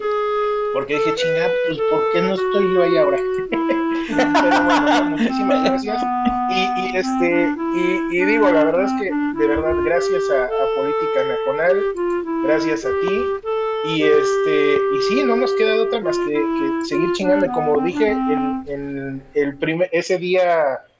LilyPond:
\new Staff \with { instrumentName = "clarinet" } { \time 4/4 \tempo 4 = 103 gis'4. a'8 b'4 a'4 | fis'2 e'4 d'4~ | d'4 c'4 b2 | c'8 d'8 e'4 d'4 c'8 d'8 |
e'8 f'8 g'4 a'2 | g'8 f'8 e'4 g'4 a'4 | g'2.~ g'8 f'8 | e'4 f'8 d'8 b8 c'16 d'16 c'4 | }